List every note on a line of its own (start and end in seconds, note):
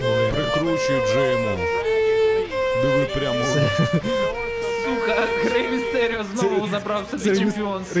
0.00 0.31 C5
0.33 0.63 D5
0.63 1.55 C5
1.55 1.84 A#4
1.84 2.45 A4
2.50 3.08 C5
3.08 4.01 D5
4.03 4.33 C5
4.33 6.17 A#4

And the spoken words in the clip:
Прикручують же йому. Диви прямо. Сука, Грей Містеріо знову забрав собі чемпіонство.